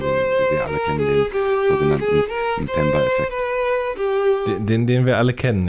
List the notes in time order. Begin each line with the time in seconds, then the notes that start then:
0.00 C5
0.65 A#4
0.98 G#4
1.32 G4
2.00 G#4
2.29 A#4
2.67 C5
3.30 B4
3.96 G4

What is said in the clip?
den, wir- alle kennen den sogenannten Mpemba-Effekt. Den, den, den wir alle kennen,